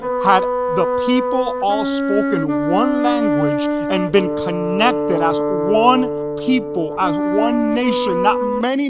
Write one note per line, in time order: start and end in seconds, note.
0.00 1.64 B3
1.67 2.47 C#4
2.47 4.11 D4
4.12 7.00 D3
7.00 7.79 D4
7.79 8.61 B3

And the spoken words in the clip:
had the people all spoken one language and been connected as one people, as one nation, not many